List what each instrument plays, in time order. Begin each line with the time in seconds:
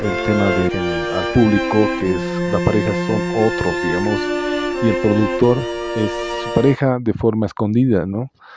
0.00 cello A3, viola F4, violin C5 F5
0.66 cello A#3, violin D5 G5
1.35 cello C4, viola E4, violin C5
2.02 cello F3, viola F4, violin A5
3.37 cello F4
4.07 cello D4, violin D5
4.72 cello C4, violin C5
5.40 cello A#3, violin D5 A#5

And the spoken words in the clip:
el tema de al público que es la pareja son otros digamos y el productor es su pareja de forma escondida no